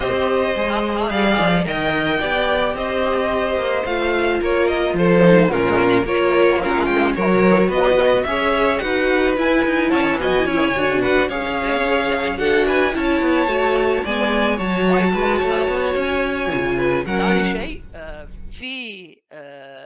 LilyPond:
<<
  \new Staff \with { instrumentName = "violin" } { \time 4/4 \tempo 4 = 109 dis''2 f''4 g''4~ | g''4 dis''2 f''4 | cis''8 dis''8 c''4 ais'4 cis''4 | ais'8 g''8 cis''4 dis''4 e''4 |
fis''4 gis''4 a''8 gis''4. | fis''8 f''2 fis''8 gis''8 a''8~ | a''4. gis''4 a''4.~ | a''4 gis''2 fis''4 | }
  \new Staff \with { instrumentName = "violin" } { \time 4/4 c''2 d''4 dis''4 | d''4 c''2. | ais'4 a'4 f'4 ais'4 | f'4 ais'4 b'4 cis''4 |
b'2 cis''8 dis''8 cis''4 | b'8 cis''2 a'8 b'8 cis''8~ | cis''4. d''4 cis''4 b'8 | cis''2~ cis''8 b'8 ais'4 | }
  \new Staff \with { instrumentName = "viola" } { \time 4/4 g'4 gis'2 ais'4 | g'2. f'4~ | f'4. dis'8 cis'4 f'4 | cis'4 fis'2 gis'4 |
fis'4 e'4. fis'8 e'8 fis'8~ | fis'8 gis'2 fis'4 e'8~ | e'8 fis'4 b4 fis'4.~ | fis'2 f'4 cis'4 | }
  \new Staff \with { instrumentName = "cello" } { \time 4/4 c'4 gis4 g8 f8 dis4 | b4 c'4. ais8 a4 | ais4 f4 ais,4 ais4~ | ais8 gis8 fis4 b4 cis'4 |
dis'4 e'8 dis'8 cis'8 b8 cis'8 d'8~ | d'8 cis'2 d'4 cis'8 | b8 a4 gis4 fis4 gis8 | a8 b8 cis'4 cis4 fis4 | }
>>